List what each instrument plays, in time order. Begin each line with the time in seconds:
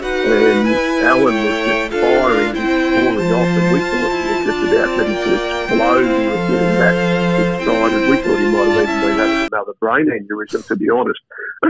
0.00 cello D#4, viola F#4, violin B4 F#5
0.63 viola E4, cello E4, violin G#5
1.25 cello A3, violin C#5 G5
1.90 cello D4, viola F4, violin A4 F5
2.23 violin F4, viola A#4
2.51 cello C4, viola E4, violin C5 G5
3.17 cello F3, viola F4, violin A5
3.79 cello F4
4.11 cello E4
4.43 cello D4, violin D5
4.74 cello C4
5.06 cello A#3, violin G5
5.68 cello C4, viola E4, violin C5
6.03 violin F5
6.33 cello F3, viola A4
7.58 cello C4, viola E4, violin G5
8.23 cello F4, viola F4, violin A5
8.56 violin D5
8.84 cello C#4, viola E4, violin E5
9.17 violin G5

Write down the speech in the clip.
And Alan was just firing this story off, and we thought he was just about ready to explode. He was getting that excited. We thought he might have even been having another brain aneurysm, to be honest.